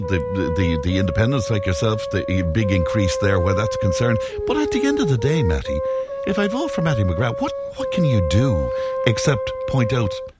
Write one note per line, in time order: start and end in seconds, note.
0.00 0.86 B4
0.88 2.59 C#5
2.60 4.29 C5
4.29 5.15 G#4
5.17 5.60 A#4
5.64 6.06 C5
6.06 7.76 C#5
7.76 10.33 C5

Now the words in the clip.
The the the independents like yourself, the big increase there where that's concerned. But at the end of the day, Mattie, if I vote for Mattie McGrath, what what can you do except point out